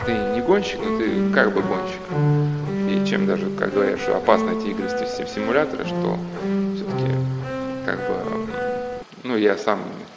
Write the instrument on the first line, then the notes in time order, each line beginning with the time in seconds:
double bass
0.00 B3
0.81 A3
1.05 G3
1.60 F#3
2.12 D3
2.66 G3
3.70 C4
3.98 B3
4.26 A3
4.79 B3
5.32 C4
5.83 F3
6.39 G3
6.89 C3
7.43 C4
7.96 B3
8.22 A3
8.49 B3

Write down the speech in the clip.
Ты не гонщик, но ты как бы гонщик. И чем даже, как говорят, что опасно эти игры симулятора, что все-таки как бы, ну я сам